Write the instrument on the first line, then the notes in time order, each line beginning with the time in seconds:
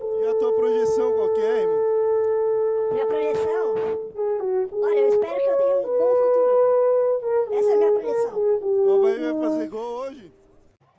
horn
0.00 A4
4.15 G#4
4.39 F#4
4.71 G#4
5.28 C#5
5.83 B4
7.22 A#4
7.47 G#4
8.03 A#4
8.33 G#4
8.61 G4
9.16 D#4